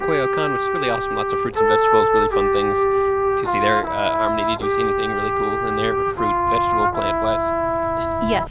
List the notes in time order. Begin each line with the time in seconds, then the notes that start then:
0.00 G4
1.55 A4
2.30 G4
3.45 F4
3.83 E4
4.62 G4
6.16 F4
6.93 E4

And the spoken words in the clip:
Coyoacan, which is really awesome. Lots of fruits and vegetables, really fun things to see there. Uh, Harmony, did you see anything really cool in there, fruit, vegetable, plant wise? Yes,